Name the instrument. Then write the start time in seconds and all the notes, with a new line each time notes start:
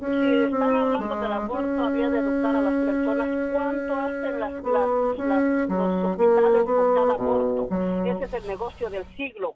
bassoon
0.00 C#4
0.50 C4
0.98 G#3
1.51 C#4
4.63 B3
5.17 C#4
5.68 F#3
6.17 A#3
6.65 B3
7.16 B2
7.70 F#3